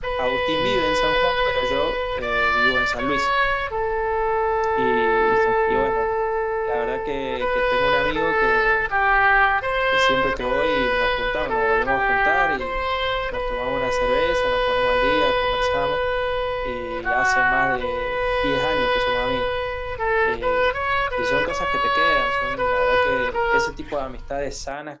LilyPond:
\new Staff \with { instrumentName = "oboe" } { \time 4/4 \tempo 4 = 81 b'2. d''4 | cis''4 a'2.~ | a'2 b'4 a'4 | g'4 c''4 b'4. a'8 |
g'4 c''4 b'2~ | b'2. fis'4 | b'2. a'8 b'8 | cis''8 b'8 cis''4. b'4 ais'8 | }